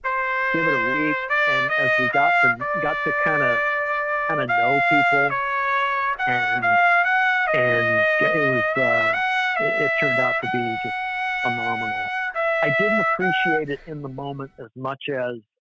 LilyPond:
\new Staff \with { instrumentName = "trumpet" } { \time 4/4 \tempo 4 = 141 c''2. d''4 | dis''4 f''4 d''2~ | d''2~ d''8 f''4.~ | f''8 cis''2 fis''4 f''8~ |
f''8 fis''4 dis''2~ dis''8~ | dis''8 e''4 fis''4 e''4.~ | e''8 fis''2.~ fis''8~ | fis''4 e''2 fis''4 | }